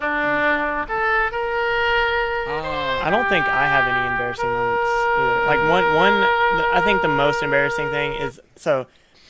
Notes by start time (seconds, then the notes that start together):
0.00 D4
0.88 A4
1.31 A#4
2.63 C5
3.07 G4
4.37 A#4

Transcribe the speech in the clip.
You flatter me. Um, I don't think I have any embarrassing moments either. Like one one the- I think the most embarrassing thing is so